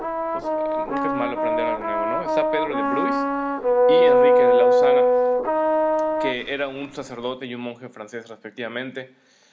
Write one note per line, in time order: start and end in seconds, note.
0.00 0.42 E4
0.42 0.88 D#4
0.89 1.34 C#4
1.34 1.79 D#4
1.80 2.24 E4
2.24 2.69 D#4
2.71 3.61 C#4
3.61 5.43 B3
5.45 6.36 D#4